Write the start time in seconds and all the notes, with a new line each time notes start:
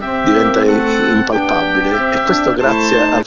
0.00 C4 G4 E5
0.35 A#3
0.66 A3 A4 F#5
1.30 B3 D4 G4 G5
1.92 C4 E5
2.26 D4
2.59 A3 E4 C5 A5
2.93 D#4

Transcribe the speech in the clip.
diventa impalpabile. E questo grazie al